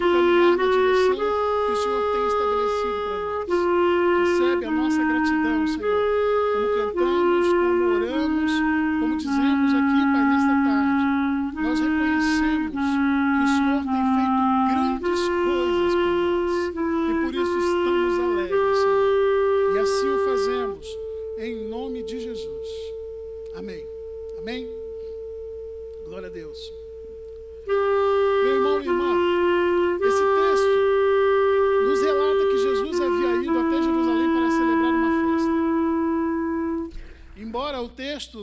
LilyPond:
\new Staff \with { instrumentName = "clarinet" } { \time 4/4 \tempo 4 = 52 f'8 fis'8 gis'2 f'4 | dis'4 gis'4 f'4 dis'4 | cis'2 dis'4 cis'4 | c'4 f'4. e'8 f'4 |
g'2 a'2~ | a'1 | g'4 f'4 g'2~ | g'8 f'8 e'2. | }